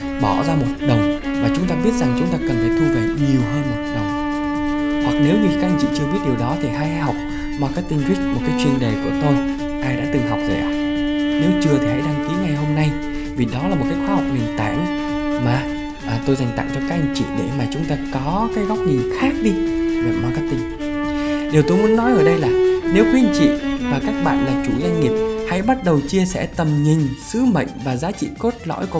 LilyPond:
\new Staff \with { instrumentName = "viola" } { \time 4/4 \tempo 4 = 75 cis'4 d'8 cis'8 b4 e'4 | d'1~ | d'2 cis'8 b8 cis'4 | d'1~ |
d'4 cis'4 d'2 | cis'2. fis'4 | e'2 d'4 a'8 g'8 | fis'8 e'8 d'8 cis'16 b16 cis'4 a4 | }